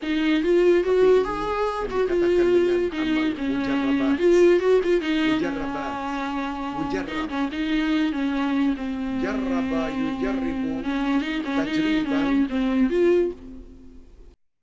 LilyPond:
\new Staff \with { instrumentName = "viola" } { \time 4/4 \tempo 4 = 144 dis'4 f'4 fis'4 gis'4~ | gis'8 fis'8 f'2 dis'4 | cis'2 f'4 fis'8 f'8 | dis'4 cis'2.~ |
cis'4 dis'8 cis'8 dis'4. cis'8~ | cis'4 c'2.~ | c'2 cis'4 dis'8 cis'8 | dis'4 cis'4 c'4 f'4 | }